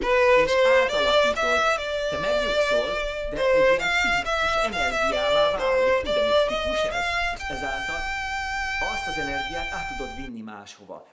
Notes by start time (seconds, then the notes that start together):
0.02 B4
0.46 C5
0.88 D5
1.36 E5
1.77 D5
3.36 C5
3.79 F5
4.25 E5
4.72 F5
4.91 E5
5.11 D5
5.58 C5
6.05 D5
6.48 D#5
6.91 F5
7.39 G5